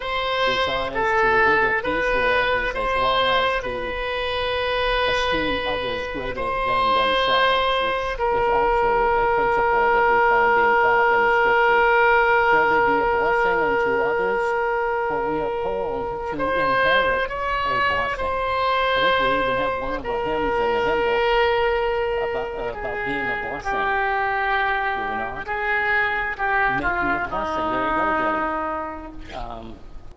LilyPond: \new Staff \with { instrumentName = "oboe" } { \time 4/4 \tempo 4 = 66 c''4 a'4 b'4 c''4 | b'2. c''4~ | c''4 ais'2.~ | ais'1~ |
ais'2 c''4 cis''4 | c''2 ais'2~ | ais'4 gis'4 g'2 | gis'4 g'8 f'8 dis'2 | }